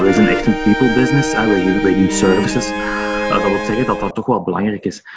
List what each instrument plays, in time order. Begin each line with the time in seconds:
0.00 cello D4, viola F4, violin A#4 F5
0.42 viola D#4, cello D#4, violin G5
2.08 cello G3, violin A#5
2.49 cello G#3, violin C5 G#5